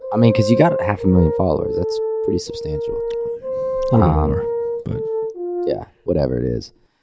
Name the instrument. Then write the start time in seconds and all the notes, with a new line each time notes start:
horn
0.00 C5
0.97 A#4
1.47 A4
2.46 A#4
3.41 C5
4.12 A#4
4.89 A4
5.34 F4